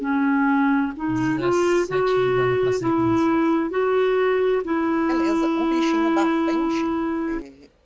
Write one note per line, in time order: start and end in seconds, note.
0.00 0.92 C#4
0.96 1.39 D#4
1.39 1.85 F4
1.88 2.80 F#4
2.80 3.70 E4
3.70 4.62 F#4
4.64 7.41 E4